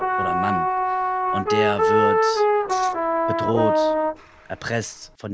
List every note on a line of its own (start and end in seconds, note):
0.00 1.46 F#4
1.46 1.75 G#4
1.77 2.35 A4
2.35 2.65 G#4
2.68 2.94 F#4
2.94 3.53 E4
3.56 4.15 D#4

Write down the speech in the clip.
oder einen Mann, und der wird bedroht, erpresst von